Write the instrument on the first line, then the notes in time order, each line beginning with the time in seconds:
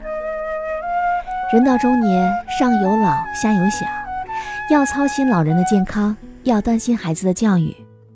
flute
0.00 D#5
0.81 F5
1.24 F#5
1.61 G#5
2.01 F5
2.45 F#5
2.84 A5
3.24 G#5
4.04 F#5
4.27 A5
4.43 G#5
5.47 F#5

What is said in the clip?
人到中年，上有老，下有小，要操心老人的健康，要担心孩子的教育，